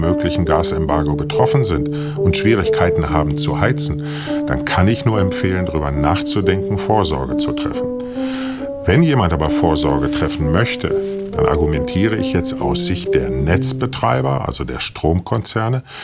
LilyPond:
\new Staff \with { instrumentName = "tuba" } { \time 4/4 \tempo 4 = 138 d'4 g4 d4 a4 | d4 g4 a4 d4~ | d4.~ d16 d'4 cis'4 b16~ | b8. cis'4 d'4 g4~ g16~ |
g8. d'4 b4 c'4 cis'16~ | cis'4.~ cis'16 d'2~ d'16 | b4 g4 a4 b4 | c'4 f4 g4 c4 | }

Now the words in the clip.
möglichen Gasembargo betroffen sind und Schwierigkeiten haben zu heizen, dann kann ich nur empfehlen, darüber nachzudenken, Vorsorge zu treffen. Wenn jemand aber Vorsorge treffen möchte, dann argumentiere ich jetzt aus Sicht der Netzbetreiber, also der Stromkonzerne,